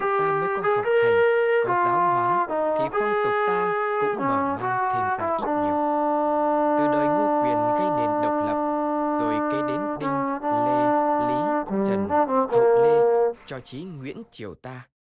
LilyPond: \new Staff \with { instrumentName = "trombone" } { \time 4/4 \tempo 4 = 144 g'4. gis'8 ais'2 | f'2 dis'4 gis'4~ | gis'2 cis'4 fis'4~ | fis'8 e'8 d'2.~ |
d'1~ | d'1 | cis'4 d'2. | g4 d'8 c'8 ais2 | }